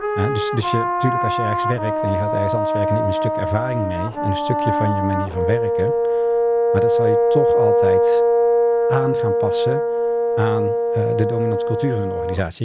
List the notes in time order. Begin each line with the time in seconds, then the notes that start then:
0.00 G#4
0.61 F4
1.75 D#4
4.12 D4
5.32 A#3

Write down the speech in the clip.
Dus, dus je, natuurlijk als je ergens werkt en je gaat ergens anders werken, neem je een stuk ervaring mee en een stukje van je manier van werken. Maar dat zal je toch altijd aan gaan passen aan eh, de dominante cultuur in een organisatie.